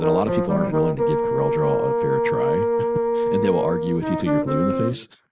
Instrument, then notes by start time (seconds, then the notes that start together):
bassoon
0.00 D#3
0.25 F3
0.47 G3
0.70 D#3
0.97 A#3
4.00 D#4
4.24 D4
4.45 C4